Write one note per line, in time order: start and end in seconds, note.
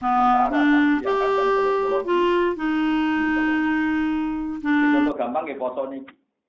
0.01 0.50 B3
0.50 1.01 D4
1.03 2.05 G4
2.05 2.55 F4
2.55 4.61 D#4
4.61 5.12 D4